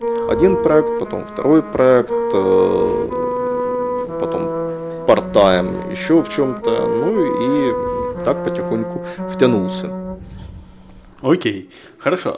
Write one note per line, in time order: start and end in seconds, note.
0.00 1.02 A#3
1.03 2.04 G#3
2.08 3.07 A#3
3.07 4.06 B3
4.06 5.08 E3
5.11 6.13 F#3
6.13 6.61 G#3
6.61 7.12 A#3
7.12 8.13 B3
8.13 9.15 F3
9.16 10.18 F#3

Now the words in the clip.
Один проект, потом второй проект, э, потом part-time, еще в чем-то, ну и так потихоньку втянулся. Окей, хорошо.